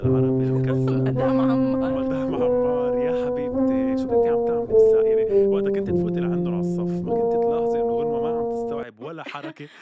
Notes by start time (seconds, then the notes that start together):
0.02 C3
1.15 C4
2.36 B3
3.52 C4
4.09 A#3
4.70 A3
5.28 G3
5.88 F3
7.07 A#3